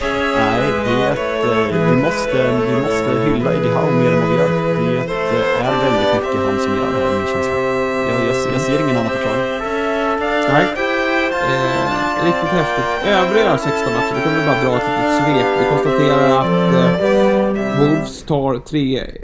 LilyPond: <<
  \new Staff \with { instrumentName = "violin" } { \time 4/4 \tempo 4 = 106 e''4. dis''8 cis''4 b'4 | cis''2 b'2~ | b'4 c''4 d''4 e''4~ | e''1~ |
e''2 f''4 g''4 | a''2 g''2 | a''4 g''4 f''2 | e''4 d''2 e''4 | }
  \new Staff \with { instrumentName = "clarinet" } { \time 4/4 cis''4 b'4. a'8 gis'8 b'8~ | b'8 a'16 gis'16 a'4 gis'2~ | gis'4 a'4 g'2~ | g'1 |
c''4 e''4 d''4 c''4~ | c''4 d''2 c''8 ais'8 | a'2. g'4~ | g'4 a'4 g'2 | }
  \new Staff \with { instrumentName = "trombone" } { \time 4/4 gis'4. fis'8 e'2~ | e'1~ | e'2 d'4 c'4~ | c'1 |
g'4 a'2 g'4 | f'2. e'4~ | e'2 d'2 | c'2 b4 g4 | }
  \new Staff \with { instrumentName = "cello" } { \time 4/4 cis'4 gis4 a4 e8 gis8 | a4 a,4 e2~ | e4 a8 b8 c'8 b8 c'4~ | c'4 c2 c'4~ |
c'4 cis'4 d'4 e'4 | f'8 e'8 d'8 c'8 ais4 c'4 | cis'2 d'4 b4 | c'4 f4 g4 c4 | }
>>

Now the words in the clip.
nej, det eh, vi måste, vi måste hylla Eddie Howe mer än vad vi gör. Det eh, är väldigt mycket han som gör det här är min känsla. Jag, jag, jag mm. ser ingen annan förklaring. Nej, Eh, riktigt häftigt. Övriga 16 matcher, vi kan väl bara dra ett litet svep. Vi konstaterar att eh, Wolves tar tre